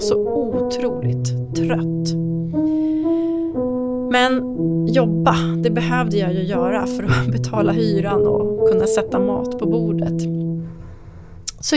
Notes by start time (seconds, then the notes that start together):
0.00 G#3
0.25 A#3
0.51 B3
1.02 B2
1.52 E3
2.53 D#4
3.03 E4
3.54 B3
4.55 E3
6.52 B3
7.07 B2
7.55 E3
8.08 G#3
8.57 A3
9.11 B3
9.60 E3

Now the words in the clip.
så otroligt trött. Men jobba, det behövde jag ju göra för att betala hyran och kunna sätta mat på bordet. Så